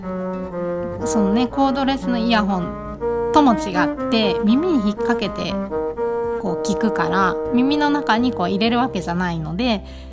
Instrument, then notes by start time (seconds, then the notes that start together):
bassoon
0.02 F#3
0.50 F3
0.98 D#3
1.50 C#3
2.01 F#3
2.47 G#3
2.99 A#3
3.46 D#4
3.72 D4
3.95 C4
4.20 A#3
4.46 G#3
4.96 A#3
5.22 G#3
5.47 G3
5.68 D#3
5.95 A#3
6.42 D#3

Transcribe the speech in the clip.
うそのねコードレスのイヤホンとも違って耳に引っ掛けてこう聞くから耳の中にこう入れるわけじゃないので